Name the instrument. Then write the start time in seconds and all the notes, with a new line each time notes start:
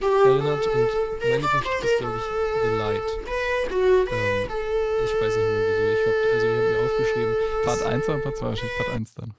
viola
0.01 G4
0.40 A4
1.21 A#4
1.42 D5
1.64 C5
1.82 A#4
2.02 A4
3.26 B4
3.69 F#4
4.06 B4
4.49 A4
8.57 B4